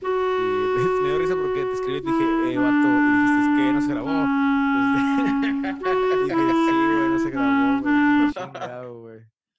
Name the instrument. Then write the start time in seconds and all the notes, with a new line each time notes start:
clarinet
0.02 F#4
2.03 E4
2.52 D4
4.02 C#4
5.80 F#4
6.29 E4
7.31 C#4
7.82 D4